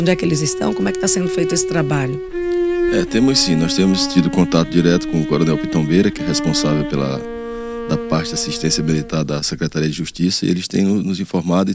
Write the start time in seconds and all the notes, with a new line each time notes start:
0.00 F#4
2.31 F4
3.07 C#4
4.62 D#4
6.16 D4
6.94 A#3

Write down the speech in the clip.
Onde é que eles estão? Como é que está sendo feito esse trabalho? É, temos sim. Nós temos tido contato direto com o Coronel Pitombeira, que é responsável pela da parte de assistência militar da Secretaria de Justiça, e eles têm nos informado e